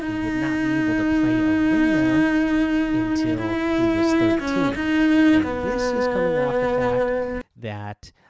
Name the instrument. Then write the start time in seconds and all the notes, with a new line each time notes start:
cello
0.00 D#4
3.38 E4
4.39 C#4
4.75 D#4
5.42 B3